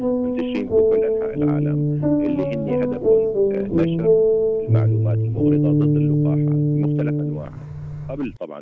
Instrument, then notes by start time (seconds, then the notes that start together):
tuba
0.00 B3
0.70 A3
1.34 D3
2.02 D4
2.35 C#4
2.67 B3
3.03 A3
3.34 G3
3.72 E3
4.02 A3
4.67 A2
5.37 D3